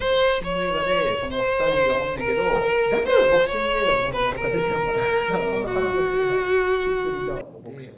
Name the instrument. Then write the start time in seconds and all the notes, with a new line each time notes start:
violin
0.00 C5
0.43 C#5
1.30 C5
2.19 A#4
3.05 C5
3.46 C#5
4.12 B4
4.36 A#4
5.65 F#4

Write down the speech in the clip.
ボクシング映画でその2人がおんねんけどあだからボクシング映画でもろもろが出てるのかなそんな感じがするな。キッズリターンもボクシング。